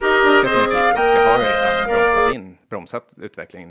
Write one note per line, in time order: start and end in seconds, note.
0.01 0.23 D#4
0.01 0.46 G4
0.01 0.44 A#4
0.01 0.72 D#5
0.23 0.43 D4
0.43 0.90 C4
0.43 0.93 G#4
0.43 0.68 C5
0.70 0.93 D5
0.70 0.96 F5
0.93 1.40 A#3
0.93 1.40 A#4
0.93 1.88 D#5
0.93 1.37 G5
1.37 1.87 G#3
1.37 1.86 C5
1.37 2.31 F5
1.86 2.33 A#3
1.86 2.10 A#4
1.86 2.33 D5
2.12 2.33 G#4